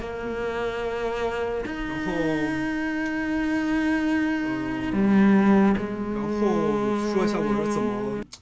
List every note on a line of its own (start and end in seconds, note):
0.00 1.64 A#3
1.66 4.92 D#4
4.92 5.75 G3
5.77 8.23 G#3